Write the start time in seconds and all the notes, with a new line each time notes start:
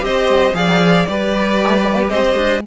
0.00 C4 G4 C5 D#5
0.53 F3 G#4 D5 F5
1.05 G3 G4 B4 D5
2.09 C4 C5 D#5
2.36 D4